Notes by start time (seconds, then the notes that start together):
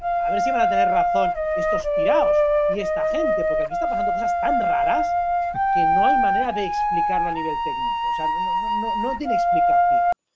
0.00 F5
1.35 D#5
1.83 D5
2.75 D#5
3.69 F5
5.53 G5
6.46 G#5
7.34 A#5
9.23 F5